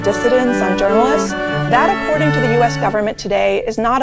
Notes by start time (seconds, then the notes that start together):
0.00 F#3 D4 A4 D5
0.45 G3 G4 B4
0.76 F#4
0.85 A3 C#4 E4 A4
1.10 G3
1.27 F#3 D4 F#4 D5
1.51 D3
1.71 A3 A4 E5
1.91 C#4
2.13 D3 D4 F#5
2.55 C#4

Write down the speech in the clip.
dissidents, on journalists, that according to the US government today is not